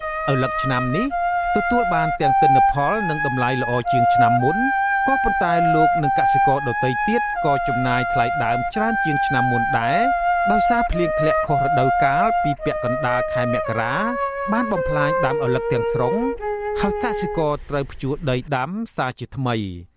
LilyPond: \new Staff \with { instrumentName = "flute" } { \time 4/4 \tempo 4 = 110 dis''2 f''2 | g''4 gis''2 f''4 | g''2 f''4 g''4 | gis''4. f''2~ f''8 |
g''2 f''2 | dis''4 f''2 dis''4~ | dis''4 cis''2 c''4 | ais'2 gis'2 | }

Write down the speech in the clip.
ឪឡឹកឆ្នាំនេះទទួលបានទាំងទិន្នផលនិងតម្លៃល្អជាងឆ្នាំមុនក៏ប៉ុន្តែលោកនិងកសិករដទៃទៀតក៏ចំណាយថ្លៃដើមច្រើនជាងឆ្នាំមុនដែរដោយសារភ្លៀងធ្លាក់ខុសរដូវកាលពីពាក់កណ្ដាលខែមករាបានបំផ្លាញដើមឪឡឹកទាំងស្រុងហើយកសិករត្រូវភ្ជួរដីដាំសារជាថ្មី